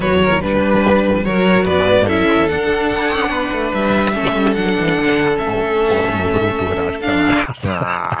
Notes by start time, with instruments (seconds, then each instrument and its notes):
0.00 cello F#3, viola F#4, violin B4 C#5
0.22 violin A#4
0.30 viola E4
0.41 cello G3, viola D4, violin B4
1.24 cello F#3, viola F#4, violin A#4 C#5
1.64 cello B3, violin B4 D5
2.04 cello C#4, viola E4, violin A4 E5
2.48 cello D4, viola D4, violin F#5
3.13 cello C#4
3.29 cello B3, violin B4
3.52 cello A3
3.73 cello G3, violin E5
4.14 cello A3, viola C#4, violin A4
4.35 cello G3
4.54 cello F#3, viola D4, violin F#5
4.80 cello E3
4.97 cello D3
5.35 cello A3, viola C#4, violin E5
7.01 cello D4, viola D4, violin F5